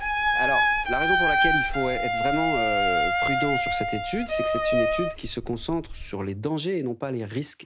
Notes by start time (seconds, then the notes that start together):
0.00 G#5
0.85 G5
1.73 F5
4.28 D#5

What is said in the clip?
Alors, la raison pour laquelle il faut être vraiment euh, prudent sur cette étude, c'est que c'est une étude qui se concentre sur les dangers et non pas les risques.